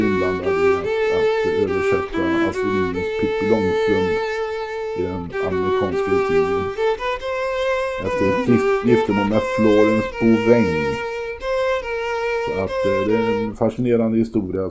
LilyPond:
\new Staff \with { instrumentName = "violin" } { \time 4/4 \tempo 4 = 142 fis'4 g'4 a'2 | g'4 e'4 fis'4 a'4~ | a'1~ | a'8 g'8 fis'4 g'2 |
a'8 b'8 c''2 b'4 | g'4 a'8 ais'8 c''2 | ais'2. c''4 | ais'2 c''4 ais'4 | }